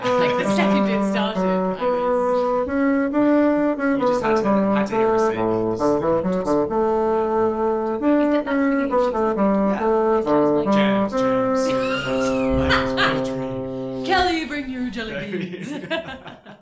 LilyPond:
\new Staff \with { instrumentName = "bassoon" } { \time 4/4 \tempo 4 = 135 b4 g2 fis4 | b2 cis'4 d'4~ | d'8 cis'8 b8 a8 g4 a4 | a,4 d8 e8 fis8 d8 a4~ |
a2 d'4 cis'4 | b8 a8 g4 a4 d4 | g4 c'2 c4~ | c1 | }